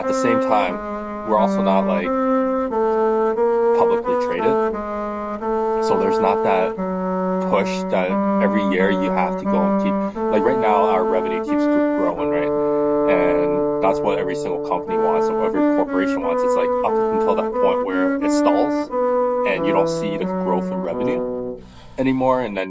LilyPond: \new Staff \with { instrumentName = "bassoon" } { \time 4/4 \tempo 4 = 89 c'4 gis4 g4 c'4 | a4 ais4 b8 a8 gis4 | a2 fis2 | g4 fis4 g4 a4~ |
a4 d'4 d2~ | d2 a4 d'8 cis'8 | b4 a4 b8 cis'8 d'4 | b4 e4 fis4 b,4 | }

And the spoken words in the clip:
at the same time, we're also not like publicly traded. So there's not that push that every year you have to go and keep, like right now, our revenue keeps growing, right? And that's what every single company wants, or every corporation wants. It's like up until that point where it stalls and you don't see the growth in revenue anymore. And then